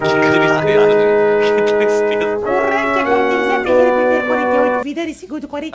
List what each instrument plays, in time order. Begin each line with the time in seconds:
0.00 tuba D#3, trombone D#4, horn G4, trumpet A#4
0.58 tuba G#3, horn G#4, trumpet B4
2.44 tuba C#4, trombone C#4, trumpet E5
3.04 tuba A#3, horn F#4, trumpet F#5
3.64 trombone B3, tuba B3, trumpet D5
4.25 trombone F#4, horn B4